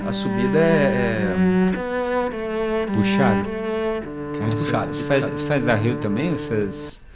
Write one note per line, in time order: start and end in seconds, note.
0.00 1.14 G3
1.16 1.73 F#3
1.75 2.31 B3
2.31 2.87 A3
2.87 3.44 G3
3.45 4.02 A3
4.04 6.90 D3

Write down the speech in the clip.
A subida é. é- Puxada. Cara, Muito puxada, Você muito faz, puxada. você faz da Rio também? Essas...